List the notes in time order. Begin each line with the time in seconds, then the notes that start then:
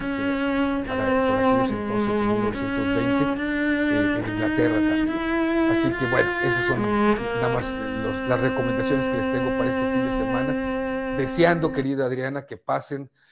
0.00 C#4
0.87 C4
1.69 G#3
2.54 C#4
3.36 D4
4.26 D#4
5.07 E4
5.92 F4
6.76 G#3
7.16 A#3
7.61 C4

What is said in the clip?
fíjate, para, por aquellos entonces, en 1920, eh, en Inglaterra también. Así que bueno, esas son nada más las recomendaciones que les tengo para este fin de semana. Deseando, querida Adriana, que pasen